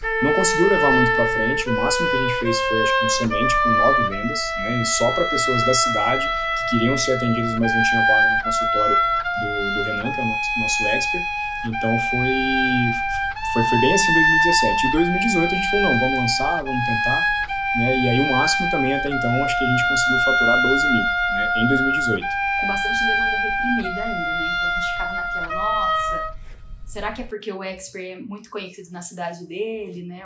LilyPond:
\new Staff \with { instrumentName = "oboe" } { \time 4/4 \tempo 4 = 73 a'2 b'4 c''4 | d''4 e''2.~ | e''4~ e''16 g''4 e''4 f''8.~ | f''16 gis''2 g''4.~ g''16~ |
g''16 a''2 g''4.~ g''16~ | g''16 gis''4 g''2 f''8.~ | f''2. g''4~ | g''4 f''2 dis''4 | }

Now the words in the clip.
não conseguiu levar muito para frente. O máximo que a gente fez foi, acho que, um semente com nove vendas, né? Só para pessoas da cidade que queriam ser atendidas, mas não tinha vaga no consultório do, do Renan, que é o nosso, nosso expert. Então foi, foi, foi bem assim em 2017. E 2018 a gente falou: não, vamos lançar, vamos tentar. Né? E aí o máximo também até então, acho que a gente conseguiu faturar 12 mil né? em 2018. Com bastante demanda reprimida ainda, né? Então a gente ficava naquela, nossa Será que é porque o Expert é muito conhecido na cidade dele, né?